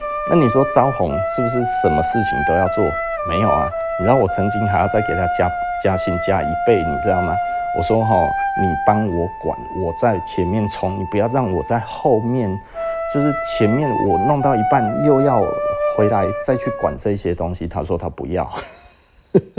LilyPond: \new Staff \with { instrumentName = "flute" } { \time 4/4 \tempo 4 = 113 d''2 e''4 fis''4 | g''4 e''4 d''4 e''4 | f''2. e''4 | f''2. g''4~ |
g''4 a''2.~ | a''1 | e''2 a''8 g''8 fis''4 | e''4 d''2 cis''4 | }